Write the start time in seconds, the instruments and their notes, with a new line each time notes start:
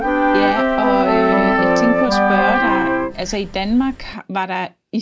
0.00 bassoon B3, clarinet D4, oboe G4, flute G5
0.54 bassoon C4, clarinet C4, flute E5
0.79 bassoon B3
1.05 bassoon A3, oboe A4
1.29 bassoon G3
1.56 bassoon F3, flute D5
2.06 bassoon G3, clarinet B3, oboe G4
2.36 flute C5
2.57 bassoon C3, clarinet E4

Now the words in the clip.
Ja, og øh, jeg tænkte på at spørge dig, altså i Danmark var der i